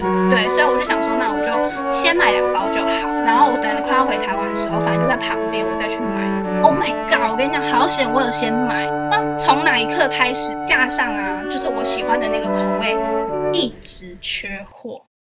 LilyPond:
<<
  \new Staff \with { instrumentName = "flute" } { \time 4/4 \tempo 4 = 140 cis''4 d''4 e''4 fis''4~ | fis''4 d''4 e''4 fis''4~ | fis''2 e''4 d''4 | cis''2. d''4 |
e''4 fis''2.~ | fis''1~ | fis''2.~ fis''8 e''8 | d''4 e''2 d''4 | }
  \new Staff \with { instrumentName = "saxophone" } { \time 4/4 ais'4 b'4 a'4. b'8 | cis''4 b'4 a'2~ | a'4 b'2 gis'4 | a'1~ |
a'1~ | a'1~ | a'2~ a'16 g'16 fis'4.~ | fis'4 b'4 a'2 | }
  \new Staff \with { instrumentName = "horn" } { \time 4/4 fis'2 e'4 d'4 | cis'4 fis'4 e'4 d'4~ | d'2 e'2~ | e'2. d'4~ |
d'8 cis'8 d'2.~ | d'1~ | d'2. cis'4 | d'2 cis'4 fis'4 | }
  \new Staff \with { instrumentName = "cello" } { \time 4/4 fis4 b4 cis'4 d'4 | ais4 b4 cis'4 d'4~ | d'8 cis'8 b8 a8 gis4 e4 | a2 g4 fis8 d8 |
a4 d2.~ | d1~ | d4 d'2 ais4 | b8 a8 g4 a4 d4 | }
>>